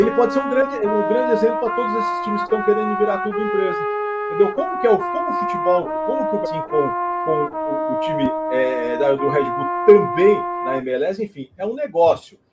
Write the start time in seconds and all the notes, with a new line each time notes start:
0.00 C#4
0.83 D#4
1.65 F4
2.49 F#4
3.31 G#4
4.57 F#4
4.99 F4
5.84 D#4
6.68 F4
7.52 D#4
9.17 F4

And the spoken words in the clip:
Ele pode ser um grande, um grande exemplo para todos esses times que estão querendo virar clube empresa. Entendeu? Como que é o, como o futebol, como que o assim, com, com o, o time é, do Red Bull também na MLS, enfim, é um negócio.